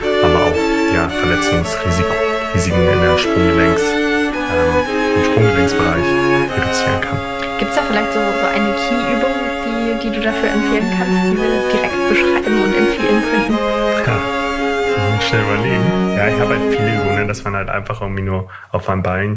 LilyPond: <<
  \new Staff \with { instrumentName = "violin" } { \time 4/4 \tempo 4 = 111 d''4 a''4 fis''4 e''4~ | e''4 d''4 e''4 fis''4 | gis''2 f''8 fis''8 gis''4 | fis''4 f''2.~ |
f''2. fis''4 | a''4 gis''2 fis''4 | gis''4 dis''4 f''2~ | f''4 dis''2 f''4 | }
  \new Staff \with { instrumentName = "violin" } { \time 4/4 a'2 d''4 cis''4~ | cis''4 b'4 a'2 | b'4 gis'2 cis''4 | dis''4 cis''2.~ |
cis''1~ | cis''4 dis''4 cis''8 b'8 ais'4 | gis'8 ais'8 c''4 cis''4 gis'4 | ais'2 gis'2 | }
  \new Staff \with { instrumentName = "viola" } { \time 4/4 fis'4 e'4 fis'8 g'8 a'4~ | a'4 fis'4 e'4 d'4~ | d'4 dis'4 cis'8 dis'8 f'4 | gis'1~ |
gis'2. cis'4 | fis'2 f'4 fis'8 f'8 | dis'4 gis'2 cis'4~ | cis'2 c'4 gis4 | }
  \new Staff \with { instrumentName = "cello" } { \time 4/4 d'4 cis'4 d'4 a4~ | a4 b4 cis'4 d'4 | b4 c'4 cis'4 cis4 | c'4 cis'2.~ |
cis'2. a8 gis8 | fis4 b4 cis'4 dis'8 cis'8 | c'8 ais8 gis4 cis'4. c'8 | ais8 gis8 fis4 gis4 cis4 | }
>>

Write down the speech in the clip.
aber auch ja Verletzungsrisiken in der Sprunggelenks, ähm, im Sprunggelenksbereich reduzieren kann. Gibt's da vielleicht so, so eine Key-Übung, die, die du dafür empfehlen kannst, die wir direkt beschreiben und empfehlen könnten? Ja, das muss man schnell überlegen. Ja, ich habe halt viele Übungen, dass man halt einfach irgendwie nur auf einem Bein